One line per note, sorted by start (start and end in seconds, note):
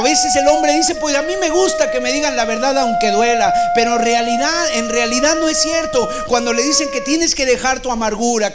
0.00 0.90 F#5
0.92 2.71 D#5
2.71 4.50 F5
4.50 6.29 D#5
6.29 7.19 C#5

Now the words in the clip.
veces el hombre dice, pues a mí me gusta que me digan la verdad aunque duela, pero en realidad, en realidad no es cierto. Cuando le dicen que tienes que dejar tu amargura,